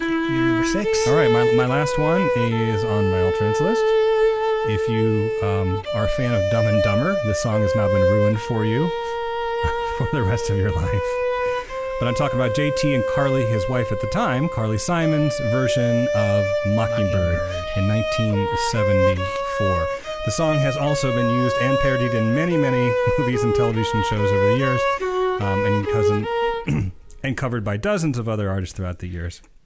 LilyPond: \new Staff \with { instrumentName = "violin" } { \time 4/4 \tempo 4 = 72 e'4 a'4 b'4 a'4~ | a'2. d''4~ | d''4 c''4 ais'2~ | ais'4 b'4 c''2~ |
c''2 d''2~ | d''4 dis''4 ais'8 c''8 cis''4 | dis''4 cis''2 b'4 | gis'8 ais'8 b'8 cis''8 fis'8 b'8 gis'8 ais'8 | }